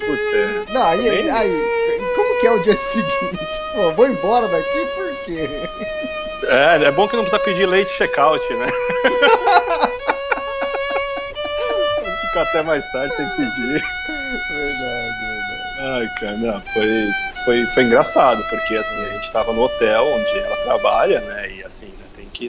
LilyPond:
\new Staff \with { instrumentName = "violin" } { \time 4/4 \tempo 4 = 90 gis'4 dis''4 ais'4 b'4 | cis''4 dis''4 cis''2 | dis''2 cis''2 | b'2. cis''4~ |
cis''4 d''4 e''4 fis''4~ | fis''1~ | fis''4 g''4 fis''4 e''4~ | e''4 d''2. | }